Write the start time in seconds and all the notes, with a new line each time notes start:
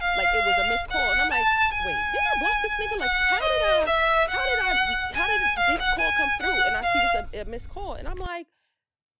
0.00 F5
0.90 F#5
1.30 A5
1.71 G#5
2.99 F#5
3.40 D#5
3.86 E5
4.27 F#5
5.14 G#5
5.56 F5
5.79 F#5
5.98 G#5
6.39 F#5
6.82 F5